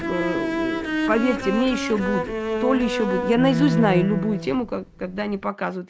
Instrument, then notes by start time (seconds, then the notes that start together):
cello
0.00 E4
0.84 D#4
1.11 C#4
1.40 C4
1.68 C#4
1.98 B3
2.27 A3
2.81 B3
3.35 E3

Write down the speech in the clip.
Э, поверьте, мне еще будет. То ли еще будет. Я наизусть знаю любую тему, как, когда они показывают.